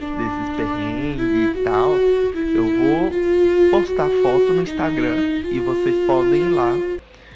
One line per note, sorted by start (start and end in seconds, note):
0.00 1.17 D4
1.18 1.54 E4
1.54 2.32 F#4
2.34 3.11 E4
3.11 3.86 F4
3.86 4.64 F#4
4.66 5.43 D#4
5.43 6.98 F4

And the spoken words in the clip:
desses perrengues e tal, eu vou postar foto no Instagram e vocês podem ir lá